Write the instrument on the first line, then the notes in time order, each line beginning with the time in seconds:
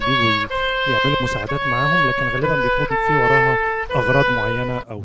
oboe
0.00 C#5
0.49 C5
1.47 C#5
2.42 B4
2.89 A4
3.89 B4